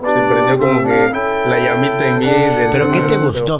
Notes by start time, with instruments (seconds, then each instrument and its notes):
0.00 tuba B3, trombone D4, horn G4, trumpet D5
0.57 trombone C4, tuba C4, trumpet E5
0.82 trombone D4
0.88 trumpet F5
1.11 tuba C#4, trombone E4, horn A4, trumpet G5
2.22 tuba D4, trombone D4, trumpet F#5
2.78 tuba D3, trombone C4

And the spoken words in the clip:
Se prendió como que la llamita en mí del ¿Pero qué te gustó?